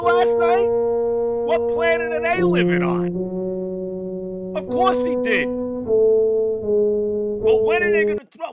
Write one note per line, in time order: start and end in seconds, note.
0.01 2.34 A#3
2.36 3.13 F3
3.13 4.68 F#3
4.68 5.84 B3
5.85 6.62 A3
6.62 7.40 G#3
7.41 7.79 A3
7.79 8.18 G#3